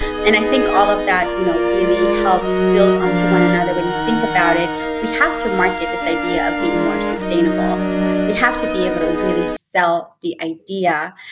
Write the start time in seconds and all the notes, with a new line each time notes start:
0.00 B3 D#4 G#4 D#5
1.21 A#3 F4 A#4 D5
1.80 G#3
2.41 F#3 F#4 D#5
2.99 F3 D4 F5
3.57 D#3 D#4 F#5
4.78 A#3 F5
6.00 D4
6.58 G#3
7.17 F#3 D#4 D#5
7.76 D4
8.40 B3 D#4
8.98 G#4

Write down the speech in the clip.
And I think all of that, you know, really helps build onto one another. When you think about it, we have to market this idea of being more sustainable we have to be able to really sell the idea